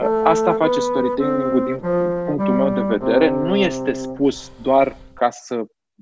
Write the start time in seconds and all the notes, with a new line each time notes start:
0.00 A3
0.60 B3
1.18 C4
1.82 F3
2.37 G3
2.99 C3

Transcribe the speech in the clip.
Asta face storytelling-ul din punctul meu de vedere. Nu este spus doar ca să